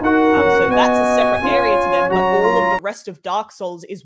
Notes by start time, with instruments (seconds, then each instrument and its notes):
0.00 tuba D#4, trombone F#4, horn A#4, trumpet F#5
0.36 tuba C#4
0.68 tuba B3, horn D#5, trumpet G#5
1.42 tuba C#4, trombone F4, horn C#5
2.09 tuba F#3, trombone F#4, trumpet A#5
2.42 trombone F4